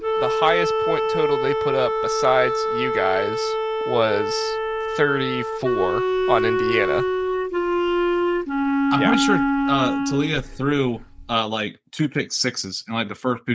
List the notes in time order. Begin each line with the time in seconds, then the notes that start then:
0.00 A4
5.62 F#4
7.50 F4
8.45 C#4